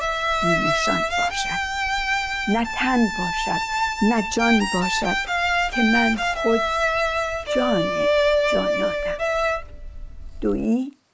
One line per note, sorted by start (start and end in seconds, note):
0.00 1.09 E5
1.09 1.30 F5
1.30 2.61 G5
2.64 4.39 A5
4.39 4.60 G5
4.60 4.81 A#5
4.81 5.03 A5
5.04 5.26 G5
5.27 5.71 F5
5.72 6.15 G5
6.17 6.35 F5
6.35 7.45 E5
7.46 9.18 D5
9.18 9.62 E5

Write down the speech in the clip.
بی نشان باشد. نه تن باشد نه جان باشد که من خود جان جانانم. دویی